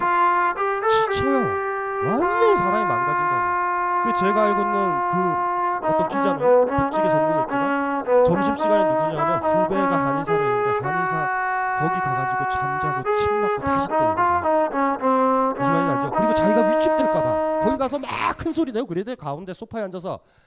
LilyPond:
\new Staff \with { instrumentName = "trombone" } { \time 4/4 \tempo 4 = 108 f'4 g'8 a'8 g'2 | f'1~ | f'2~ f'8 dis'8 cis'8 b8 | cis'8 dis'4 cis'4 b8 cis'8 dis'8~ |
dis'8 e'8 dis'8 cis'4 gis'4 fis'8~ | fis'2.~ fis'8 gis'8~ | gis'8 cis'8 dis'8 f'8 dis'8 cis'8 c'4 | cis'4 dis'2. | }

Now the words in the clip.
지쳐요. 완전히 사람이 망가진다고요. 그 제가 알고 있는 그 어떤 기자는 복직에 성공했지만 점심 시간에 누구냐 하면 후배가 한의사를 했는데 한의사 거기 가가지고 잠자고 침 맞고 다시 또 오는 거야. 무슨 말인지 알죠? 그리고 자기가 위축될까봐 거기 가서 막 큰 소리 내고 그래야 돼 가운데 소파에 앉아서